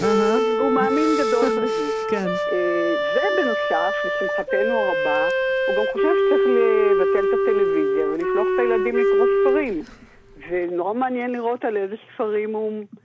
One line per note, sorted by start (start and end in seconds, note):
0.00 2.22 A4
2.23 4.45 D5
4.47 5.95 C5
5.95 8.17 G4
8.18 8.90 F#4
8.90 9.64 G4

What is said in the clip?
אהה. הוא מאמין גדול בזה. כן. אה, ובנוסף, לשמחתנו הרבה, הוא גם חושב שצריך לבטל את הטלוויזיה ולשלוח את הילדים לקרוא ספרים. ונורא מעניין לראות על איזה ספרים הוא